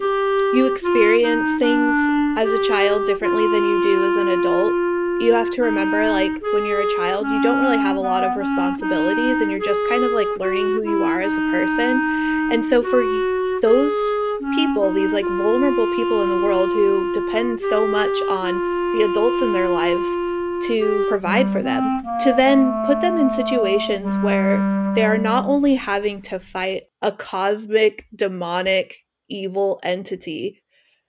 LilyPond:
\new Staff \with { instrumentName = "clarinet" } { \time 4/4 \tempo 4 = 75 g'4 f'8 dis'8 d'4 g'4 | f'2. dis'4 | gis'4 cis'4 b8 cis'8 dis'4 | gis'4 fis'8 e'8 dis'2 |
fis'4 gis'4 cis'8 dis'8 f'4~ | f'2 g'4 f'4~ | f'2 g'8 g8 c'8 ais8 | a2 g2 | }